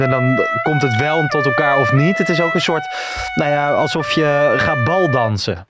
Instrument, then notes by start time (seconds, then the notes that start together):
trumpet
0.00 E5
0.64 F#5
1.30 D5
1.96 E5
2.65 F#5
3.99 D5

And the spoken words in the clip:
En dan komt het wel tot elkaar of niet. Het is ook een soort... Nou ja, alsof je gaat baldansen.